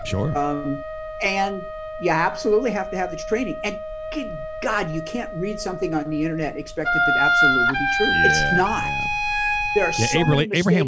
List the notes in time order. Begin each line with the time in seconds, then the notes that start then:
0.00 D#5
6.84 F5
7.73 G5
8.65 G#5